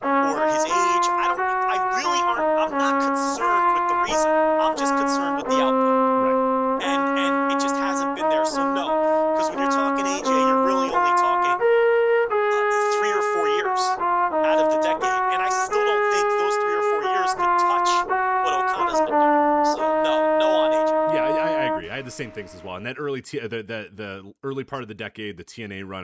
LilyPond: \new Staff \with { instrumentName = "trombone" } { \time 4/4 \tempo 4 = 88 cis'8 dis'8 f'4 fis'4 f'8 dis'8 | cis'4 f'4 dis'4 cis'4 | c'2 cis'2 | dis'8 cis'8 dis'4 cis'4 c'4 |
f'4 ais'4 gis'2 | fis'8 f'8 dis'4 fis'4 gis'4~ | gis'4 fis'8 f'4 fis'4 f'16 dis'16 | d'4 dis'2. | }